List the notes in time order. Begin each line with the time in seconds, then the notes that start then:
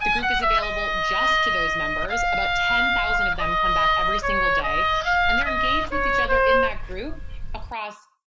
0.00 G#5
0.22 F#5
0.42 E5
0.61 D#5
2.09 F5
3.38 D#5
4.21 C#5
4.62 D#5
5.04 F5
5.44 D#5
5.90 C#5
6.27 C5